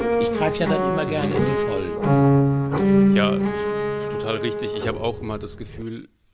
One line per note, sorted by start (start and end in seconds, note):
0.00 0.34 A#3
0.34 0.66 G#3
0.66 1.35 F#3
1.37 2.04 G#3
2.04 2.73 C#3
2.76 3.44 G3
3.44 4.82 G#3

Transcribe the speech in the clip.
Ich greife ja dann immer gerne mhm. in die Vollen. Ja, total richtig. Ich habe auch immer das Gefühl,